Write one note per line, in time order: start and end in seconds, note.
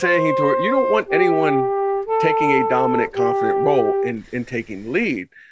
0.00 1.03 C5
1.05 2.05 G4
2.05 3.08 A4
3.12 4.16 G4